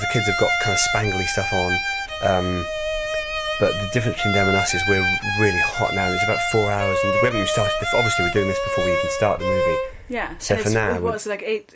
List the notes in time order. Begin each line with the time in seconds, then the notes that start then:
0.00 F5
1.03 G5
2.08 D#5
4.17 F5
4.68 G5
5.22 G#5
5.72 F5
6.79 C#5
7.30 D#5
7.82 F5
8.34 C#5
9.39 C5